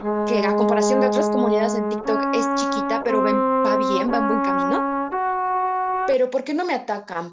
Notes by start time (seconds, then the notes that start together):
0.00 G#3
2.03 C#4
3.06 C4
4.09 C#4
5.11 F#4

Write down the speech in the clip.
que a comparación de otras comunidades en TikTok es chiquita, pero va bien, va en buen camino. Pero ¿por qué no me atacan?